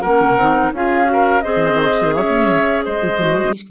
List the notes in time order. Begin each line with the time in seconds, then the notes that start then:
0.00 A#3 C#4 A#4 F#5
0.36 C4 D#4
0.72 C#4 F4 G#4 F5
1.04 F#4
1.12 A#4
1.41 C4 G#4 C5 D#5
2.12 C#4 C#5 E5
2.84 G#3 C5 D#5
3.19 F#4